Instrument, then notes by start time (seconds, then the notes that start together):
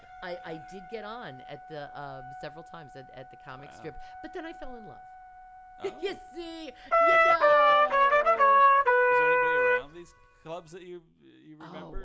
trumpet
0.00 F#5
6.91 E5
7.41 D5
7.90 C#5
8.10 D5
8.24 E5
8.38 C#5
8.85 B4